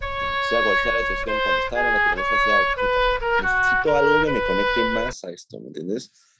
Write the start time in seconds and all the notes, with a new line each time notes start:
0.01 C#5
1.26 C5
1.74 G#4
2.16 C#5
2.76 B4
3.21 A#4
3.42 F#4
3.86 A#4
4.26 B4